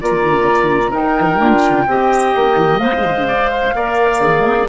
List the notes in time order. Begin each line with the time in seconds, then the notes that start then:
0.00 A#3 F4 D5 A#5
0.90 D#4 A#4 G5
1.39 D4 F4
1.86 C4 G4 D#5
2.35 A#3
2.78 G#3 C5 F5
3.27 D5
3.50 C5
3.75 A#3 A#4 D5
4.21 G#4